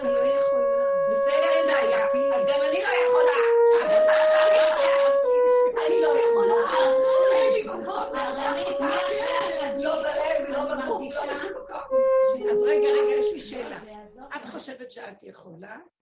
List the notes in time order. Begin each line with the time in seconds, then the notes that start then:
0.00 C#5
2.87 B4
3.34 A#4
3.81 D#5
4.76 C#5
5.24 B4
5.73 A#4
6.69 C5
7.61 C#5
11.90 C5
12.40 G#4